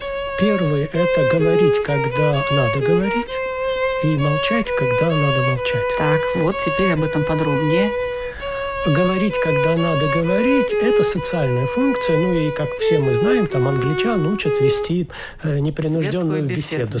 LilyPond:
\new Staff \with { instrumentName = "violin" } { \time 4/4 \tempo 4 = 129 cis''2 c''4 gis'4 | ais'8 b'8 cis''4 gis'8 ais'8 c''4~ | c''4 cis''4 b'4 cis''4 | b'2 cis''4 b'4~ |
b'2 cis''2 | b'4 cis''4 b'4 gis'4 | b'2.~ b'8 a'8 | gis'4 fis'2 gis'4 | }